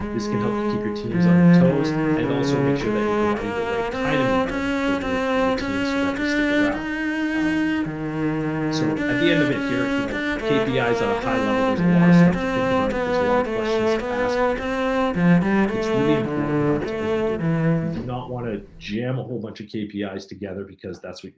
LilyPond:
\new Staff \with { instrumentName = "cello" } { \time 4/4 \tempo 4 = 107 gis2 f4 dis4 | cis4 gis4 ais4 c'4 | cis'4 c'4 cis'4 d'4 | dis'2 dis2 |
d'4 cis'4 d'8 a8 ais4 | c'4 f4 c'4 b4 | a4 b4 c'4 f8 g8 | a4 d4 a4 e4 | }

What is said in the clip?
This can help you keep your teams on your toes and also make sure that you're providing the right kind of environment for your for your team so that they stick around. Um, so at the end of it here, you know, KPIs at a high level, there's a lot of stuff to think about. There's a lot of questions to ask. It's really important not to overdo it. You do not want to jam a whole bunch of KPIs together because that's what